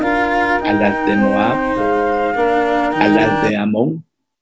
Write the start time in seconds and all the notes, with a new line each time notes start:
0.00 D4 F4 A#4 F5
0.59 D#4 G5
1.16 C4 C5
1.76 G#3 F5
2.35 A#3 D4 A#4
2.91 D#3 D#4 G5
3.23 D4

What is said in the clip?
a las de Moab, a las de Amón,